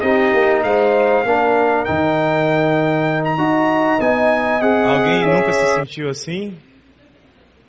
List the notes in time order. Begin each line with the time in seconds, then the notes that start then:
0.00 C4 D#4 G4 D#5
0.33 A#3
0.63 G#3 C5 F5
1.24 A#3 D4 A#4
1.84 D#3 D#4 G5
3.24 A#5
3.37 D#4 F#4 D#5
3.99 B3 D#4 G#5
4.61 C4 G#4 F#5
5.21 C#4 C#5 E5